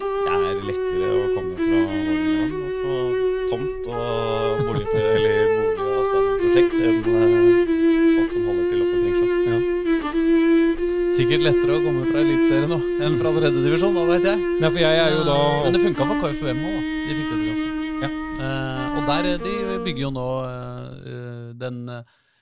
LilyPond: \new Staff \with { instrumentName = "viola" } { \time 4/4 \tempo 4 = 96 g'4 fis'4. e'8 dis'4 | fis'2~ fis'16 gis'4. a'16~ | a'4~ a'16 g'4 f'8 e'8 f'8.~ | f'16 e'4 f'2~ f'8 e'16 |
d'16 e'4 f'2 e'8.~ | e'16 f'2.~ f'8.~ | f'8 ais'8 f'8 d'8 dis'2~ | dis'2 d'4 ais4 | }